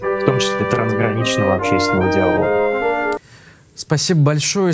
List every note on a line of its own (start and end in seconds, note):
0.00 1.17 G3
0.00 1.58 G4
0.00 1.18 B4
0.00 1.19 D5
1.17 1.57 C4
1.17 1.60 C5
1.17 1.59 D#5
1.58 1.96 D4
1.58 1.98 F4
1.58 2.38 A#4
1.58 2.00 F5
1.96 2.36 D#4
1.96 2.40 G5
2.02 2.71 D#4
2.38 2.81 G#3
2.38 2.78 C5
2.38 3.17 F5
2.71 2.81 C4
2.80 3.17 A#3
2.80 3.17 D4
2.80 3.00 A#4
3.01 3.17 G#4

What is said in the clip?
в том числе трансграничного общественного диалога. Спасибо большое.